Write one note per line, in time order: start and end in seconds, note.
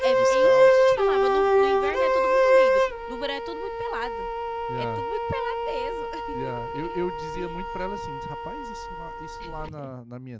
0.00 0.97 C5
0.97 1.94 G4
1.94 2.90 C5
2.90 9.67 A#4